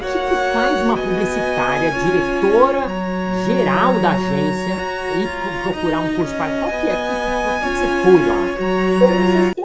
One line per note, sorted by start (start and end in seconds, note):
0.00 0.94 A#3
0.00 1.90 F#4
0.00 0.95 C#5
0.00 0.95 F#5
0.94 1.89 B3
0.94 1.90 D#5
0.94 2.86 G#5
1.89 2.84 C#4
1.89 2.87 F4
1.89 5.73 C#5
2.85 4.76 F#3
2.85 7.62 F#4
2.85 6.65 A#5
4.77 5.24 F#4
5.24 5.72 F4
5.73 6.21 D#4
5.73 7.62 D#5
6.22 6.70 C#4
6.65 7.60 B3
6.65 8.56 G#5
7.60 8.56 C#4
7.60 8.56 F4
7.60 9.53 C#5
8.56 9.53 F#3
8.56 9.04 F#4
8.56 9.53 A#5
9.07 9.53 F4